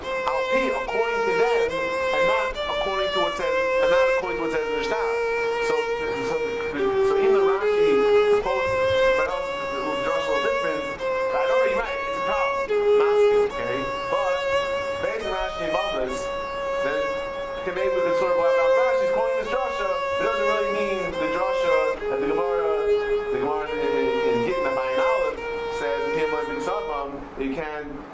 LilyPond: \new Staff \with { instrumentName = "violin" } { \time 4/4 \tempo 4 = 71 c''4 ais'4 c''4 d''4 | c''4 ais'2. | g'4 gis'4 c''4 cis''4~ | cis''4 c''4 cis''4 gis'4 |
cis''2 dis''4 cis''4~ | cis''4 c''2 cis''4~ | cis''4 c''4 gis'2 | ais'4 c''4 ais'2 | }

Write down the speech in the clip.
alpi according to them and not according to what says and not according to what says in the star. So so the, so even the Rashi quotes but also the drush a little different. I don't know. You're right. It's a problem. Masculine, okay. But based on Rashi and Bamas, then okay, maybe we could sort of laugh out Rashi's calling this drasha. It doesn't really mean the drasha that the Gemara. The Gemara in, in, in Gitna by an Aleph says in Piyam Big you can